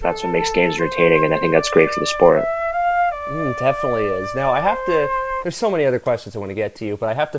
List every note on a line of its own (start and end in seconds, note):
0.02 0.78 A4
0.78 1.53 C5
1.53 2.31 D5
2.33 2.72 E5
2.72 3.11 F5
3.11 4.65 D5
4.65 5.43 C5